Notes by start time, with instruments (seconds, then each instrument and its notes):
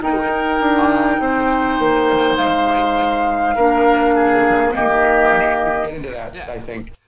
0.00 bassoon D#4, clarinet D#4, oboe A#4, flute G5
0.59 bassoon D4
1.20 bassoon C4, oboe C5
1.78 bassoon A#3
2.36 bassoon G#3, flute F5
3.55 bassoon A#3, clarinet D4, oboe A#4
4.14 oboe G#4
4.71 bassoon D#3, clarinet A#3, oboe G4, flute D#5